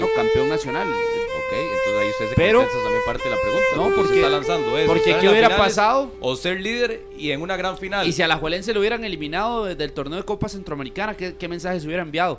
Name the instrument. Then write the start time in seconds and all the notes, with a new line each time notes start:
violin
0.00 A4
0.65 A#4
1.27 C5
2.51 B4
3.18 C5
3.78 G4
4.42 A4
5.67 G4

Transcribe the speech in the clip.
No, campeón nacional. Ok, entonces ahí usted se Pero- contesta también parte de la pregunta. No, porque, usted porque- está lanzando eso. porque ¿qué hubiera finales pasado? O ser líder y en una gran final. Y si a la Juelense lo hubieran eliminado de- del torneo de Copa Centroamericana, ¿qué, qué mensaje se hubiera enviado?